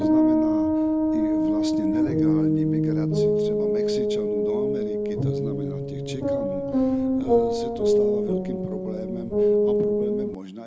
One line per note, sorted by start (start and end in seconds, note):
0.00 2.07 D#4
2.07 3.10 D#3
3.10 5.17 G#3
5.18 6.21 C#3
6.21 6.72 C#4
6.72 7.24 C4
7.27 7.78 A#3
7.78 8.27 G#3
8.27 9.30 F#3
9.30 10.34 G#3